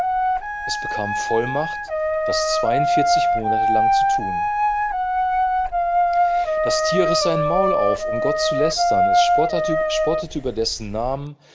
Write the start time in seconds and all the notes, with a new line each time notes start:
0.00 F#5
0.40 G#5
1.88 D#5
2.64 F5
3.42 G5
4.18 G#5
4.91 F#5
5.71 F5
6.45 D#5
7.21 D5
7.97 D#5
8.75 F5
9.48 D#5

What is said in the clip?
Es bekam Vollmacht, das 42 Monate lang zu tun. Das Tier riss sein Maul auf, um Gott zu lästern. Es spottete, spottete über dessen Namen